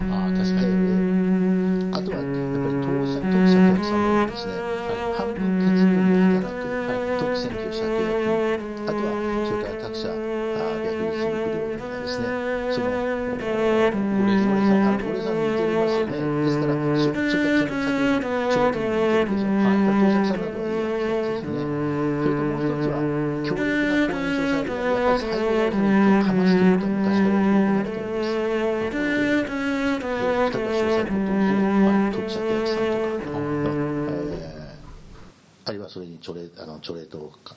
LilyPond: \new Staff \with { instrumentName = "cello" } { \time 4/4 \tempo 4 = 56 fis2 cis4 fis8 gis8 | ais4 fis4 b4 a4 | gis4 a2 b4~ | b8 a8 g4 a4 d4 |
d'8 cis'8 b8 a8 g4 a4 | d2 d'8 cis'8 b8 a8 | g8 fis8 g4 a4 d'8 cis'8 | b8 a8 g4 a4 d4 | }